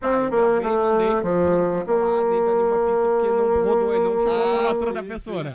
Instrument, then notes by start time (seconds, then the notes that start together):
bassoon
0.02 C4
0.30 A#3
0.62 A3
1.23 F3
1.86 A#3